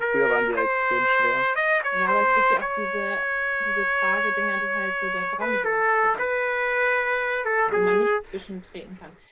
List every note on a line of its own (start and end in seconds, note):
0.00 0.51 A#4
0.56 1.55 C5
1.55 1.81 D#5
1.83 2.07 C#5
2.07 2.58 C5
2.60 5.40 C#5
5.40 5.64 B4
5.64 6.16 A4
6.18 7.45 B4
7.45 7.70 A4
7.72 8.23 G#4